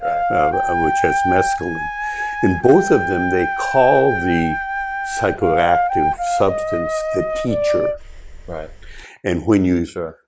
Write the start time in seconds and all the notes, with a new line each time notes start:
0.00 F5
0.51 G5
1.56 G#5
2.62 G5
5.39 F5
5.88 G5
6.17 F5
6.44 D#5
7.47 D5